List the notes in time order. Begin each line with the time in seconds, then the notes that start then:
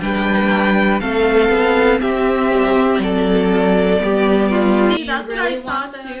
0.00 G3 D4 B4 G5
1.00 A3 C4 A4 F5
1.49 B3
2.00 C4 G4 E5
2.98 F#3 A4 D5
3.99 G3 B3 G4
4.51 F4